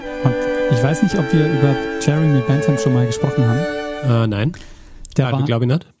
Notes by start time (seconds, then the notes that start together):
0.00 B3 D4 B4 G5
1.08 C#4 E4 A4
2.12 A3 A4 C#5
3.18 D4 D5 F#5